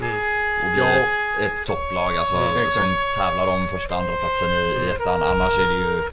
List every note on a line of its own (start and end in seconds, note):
0.00 1.67 G#4
1.67 3.89 C#5
3.89 4.99 C5
4.99 6.10 A#4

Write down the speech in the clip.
Mm. Mm. Och blir ja. ett, ett topplag alltså, mm, som tävlar om första andra platsen i, i mm. ettan. Annars är det ju...